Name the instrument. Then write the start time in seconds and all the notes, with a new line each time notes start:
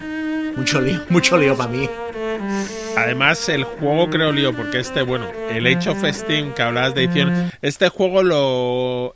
cello
0.00 D#4
0.53 D4
1.08 C4
1.59 A#3
2.13 A3
2.39 G3
2.67 A3
3.24 A#3
3.77 D#3
4.27 D#4
4.53 D4
4.84 C4
5.08 A#3
5.34 A3
5.61 F3
5.86 G3
6.17 A3
6.42 A#3
6.96 F3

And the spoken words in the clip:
Mucho lío, mucho lío para mí. Además, el juego creo lío, porque este, bueno, el Age of Steam que hablabas de edición, este juego lo.